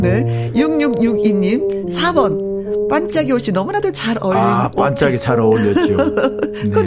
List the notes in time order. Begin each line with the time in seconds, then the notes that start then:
0.00 A#2
0.54 A#3
1.05 G#3
1.57 G3
1.83 F3
2.14 G3
2.64 G#3
3.14 C#3
4.75 C#4
5.27 A#3
5.79 G#3